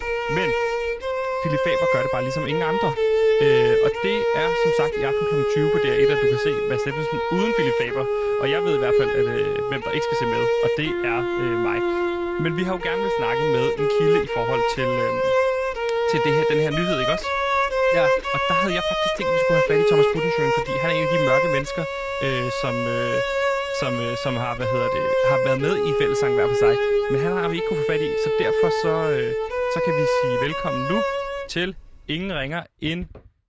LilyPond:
\new Staff \with { instrumentName = "violin" } { \time 4/4 \tempo 4 = 61 ais'4 c''4. ais'8 a'4 | ais'4 gis'2 ais'4 | gis'2 ais'4 f'4~ | f'4 ais'4 gis'8 ais'8 c''4 |
ais'4 dis''8 cis''8 c''8 cis''8 dis''8 c''8 | gis'8 ais'8 c''4 cis''2~ | cis''4 c''4 gis'2 | a'2 b'4 cis''4 | }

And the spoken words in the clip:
Men Philip Faber gør det bare ligesom ingen andre. Øh, og det er som sagt i aften kl. 20 på DR1, at du kan se Mads Steffensen uden Philip Faber. Og jeg ved i hvert fald, at, øh, hvem der ikke skal se med, og det er øh, mig. Men vi har jo gerne vil snakke med en kilde i forhold til, øh, til det her, den her nyhed, ikke også? Ja, Og der havde jeg faktisk tænkt, at vi skulle have fat i Thomas Budensjøen, fordi han er en af de mørke mennesker, øh, som, øh, som, øh, som har, hvad hedder det, har været med i fællesang hver for sig. Men han har vi ikke kunne få fat i, så derfor så, øh, så kan vi sige velkommen nu til ingen ringer end